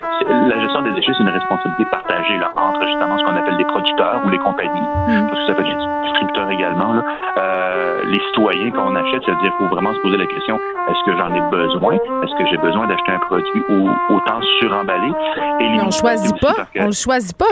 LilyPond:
\new Staff \with { instrumentName = "trombone" } { \time 4/4 \tempo 4 = 117 e'8 d'8 cis'4 fis'2 | e'4 d'2. | cis'4 d'2.~ | d'2 fis'4 g'4~ |
g'4 c'4 f'4 g'4~ | g'4 f'4 d'8 c'8 ais8 c'8 | d'8 dis'8 f'4 g'4 f'4 | g'4 f'8 dis'8 d'4 dis'4 | }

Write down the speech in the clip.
la gestion des déchets, c'est une responsabilité partagée là, entre justement ce qu'on appelle les producteurs ou les compagnies, mm. parce que ça peut être les distributeurs également, là. Euh, les citoyens qu'on achète, c'est-à-dire qu'il faut vraiment se poser la question est-ce que j'en ai besoin? Est-ce que j'ai besoin d'acheter un produit ou autant suremballé? Et Mais on choisit pas. On le choisit pas.